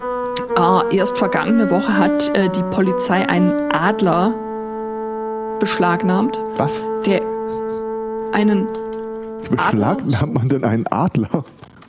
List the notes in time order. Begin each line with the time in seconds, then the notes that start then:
0.00 B3
0.48 A#3
0.95 B3
1.42 C#4
1.91 D4
2.38 F#3
2.83 B3
3.12 C#4
3.33 D4
3.82 A3